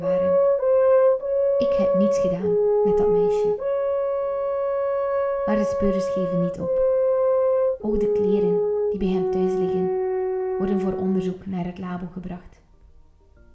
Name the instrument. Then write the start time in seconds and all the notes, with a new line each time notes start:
horn
0.00 C#5
0.59 C5
1.19 C#5
2.39 G#4
3.58 C#5
6.59 C5
7.80 G#4
8.99 F#4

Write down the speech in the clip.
waren: Ik heb niets gedaan met dat meisje. Maar de speurders geven niet op. Ook de kleren die bij hem thuis liggen, worden voor onderzoek naar het labo gebracht.